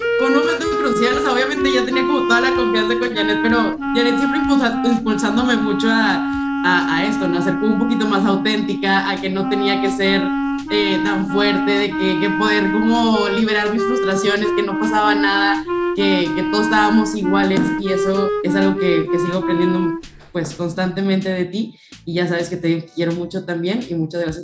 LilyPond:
\new Staff \with { instrumentName = "clarinet" } { \time 4/4 \tempo 4 = 96 ais'4 gis'4. fis'8 f'4~ | f'4 dis'4 cis'4. c'8 | cis'1~ | cis'2. c'4 |
cis'4 dis'4 cis'4 dis'4~ | dis'4 ais'8 gis'8 g'4 f'8 dis'8 | d'8 dis'8 f'8 d'8 dis'4. d'8 | dis'8 g'8 gis'8 d'8 g'8 f'8 e'4 | }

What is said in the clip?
un momento crucial, o sea, obviamente ya tenía como toda la confianza con Janet, pero Janet siempre impulsándome mucho a, a, a, esto, ¿no? A ser como un poquito más auténtica, a que no tenía que ser eh, tan fuerte, de que, que, poder como liberar mis frustraciones, que no pasaba nada, que, que todos estábamos iguales y eso es algo que, que sigo aprendiendo pues constantemente de ti y ya sabes que te quiero mucho también y muchas gracias